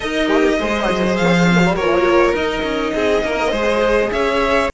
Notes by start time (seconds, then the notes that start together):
0.00 D#4 A#4 D#5
0.27 G4
0.58 G#3 G#4 C5
0.89 F#3
1.16 F3 F5
1.75 A#3 F4 A#4 C#5
2.33 D#4 D#5
2.63 C#4
2.94 C4 G#4
3.22 A#3 A#4
3.51 G#3 G#4 C5
4.12 C#4 C#5 E5